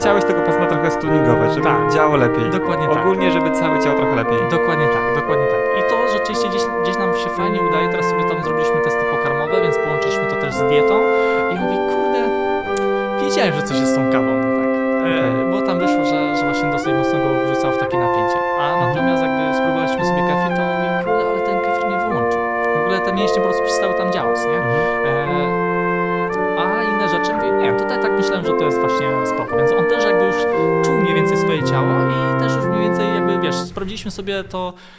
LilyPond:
<<
  \new Staff \with { instrumentName = "trumpet" } { \time 4/4 \tempo 4 = 57 ais'2. c''4 | d''4 dis''4 d''4 c''4 | d''4 e''4 f''4 g''4~ | g''4 e''2 f''4 |
g''4 a''4 g''4 a''8 g''8 | f''4 d''4 dis''4 d''4 | c''4 d''4 ais'4 c''4 | d''4 c''4 ais'4 a'4 | }
  \new Staff \with { instrumentName = "horn" } { \time 4/4 f'4 g'8 gis'8 ais'4. a'8 | ais'4 c''4 ais'4 a'4 | ais'2 a'4 g'4 | b'4 c''2~ c''8 b'8 |
c''1~ | c''4 ais'4 c''4 ais'4 | a'2 g'4 f'8 dis'8 | d'4 g'4 f'8 e'8 f'4 | }
  \new Staff \with { instrumentName = "trombone" } { \time 4/4 d'4 dis'8 f'8 g'8 f'8 dis'4 | f'1~ | f'4 g'4 c'4 d'4 | g'2. f'4 |
g'4 f'4 e'4 f'8 e'8 | f'1~ | f'4 d'2 c'4 | ais4. g8 c'2 | }
  \new Staff \with { instrumentName = "tuba" } { \time 4/4 ais4 dis4 dis'8 cis'8 c'4 | ais4 a4 ais4 f4 | ais4 a8 g8 a4 b4 | g4 c'2 d'4 |
e'4 f'4 c'4 f4 | a4 ais4 a4 ais4 | f4 fis4 g4 a4 | ais4 e4 c4 f4 | }
>>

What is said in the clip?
chciałeś tego trochę stuningować, żeby tak. działo lepiej. Dokładnie Ogólnie, tak. Ogólnie, żeby cały dział trochę lepiej. Dokładnie tak, dokładnie tak. I to rzeczywiście gdzieś, gdzieś nam się fajnie udaje. Teraz sobie tam zrobiliśmy testy pokarmowe, więc połączyliśmy to też z dietą. I on mówi, kurde, wiedziałem, że coś jest z tą kawą nie tak. Okay. Bo tam wyszło, że, że właśnie dosyć mocno go wrzucał w takie napięcie. A mhm. natomiast jakby spróbowaliśmy sobie kefir, to on mówi, kurde, ale ten kefir mnie wyłączył. W ogóle te mięśnie po prostu przestały tam działać, nie? Mhm. E, a inne rzeczy mówi, nie, tutaj tak myślałem, że to jest właśnie spoko, więc on też jakby już czuł mniej więcej swoje ciało i też już mniej więcej jakby, wiesz, sprawdziliśmy sobie to